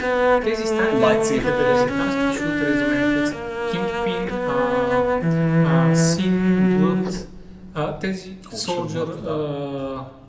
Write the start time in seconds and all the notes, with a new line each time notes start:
0.00 B3
0.42 A3
1.43 B3
1.88 C#4
2.38 D4
3.31 A#3
4.29 B3
5.22 E3
6.18 F#3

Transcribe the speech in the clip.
Тези старите Lightsaber play. 90-тарските шутери за мен, които са Kingpin, а, а, Sin, Blood, а, тези Soldier, Blood, а,